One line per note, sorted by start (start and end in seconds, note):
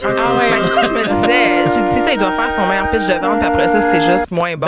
0.00 1.05 C4
0.00 1.06 G4
0.00 1.07 C5
0.00 1.07 D#5
1.05 2.12 D4
1.05 2.13 F4
1.05 3.72 A#4
1.05 2.14 F5
2.13 3.18 D#4
2.13 3.20 D#4
2.13 3.22 G5
3.18 4.25 A#3
3.18 4.25 D4
3.18 4.25 F5
3.72 4.25 G#4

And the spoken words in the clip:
Que- Ah ouais. Ben, je me disais, j'ai dit, c'est ça, il doit faire son meilleur pitch de vente, puis après ça, c'est juste moins bon.